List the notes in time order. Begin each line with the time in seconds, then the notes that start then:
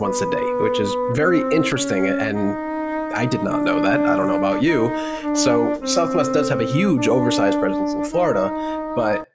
0.00 B3
1.18 C4
1.73 C#4
2.33 D#4
3.48 D4
4.66 D#4
5.21 D4
5.80 C4
6.94 D4
8.10 D#4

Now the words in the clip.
once a day, which is very interesting and I did not know that. I don't know about you. So Southwest does have a huge oversized presence in Florida, but